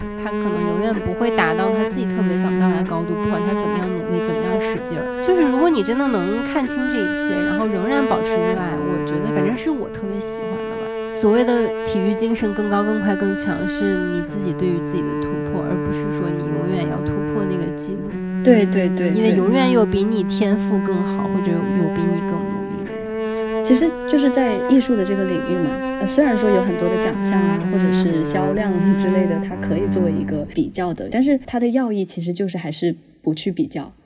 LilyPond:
\new Staff \with { instrumentName = "cello" } { \time 4/4 \tempo 4 = 63 gis4 a4 fis4 gis4 | a4 b4 cis'4 d'4 | a4 d4 a2~ | a4 d'2 d4~ |
d2. fis4~ | fis4 g2. | a4 b4 c'4. b8 | a8 g8 fis8 d8 g4 g,4 | }